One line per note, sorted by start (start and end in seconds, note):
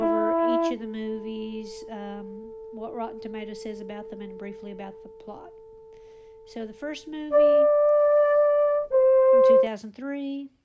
0.00 0.76 E4
0.76 7.27 A4
7.30 8.88 D5
8.90 9.67 C5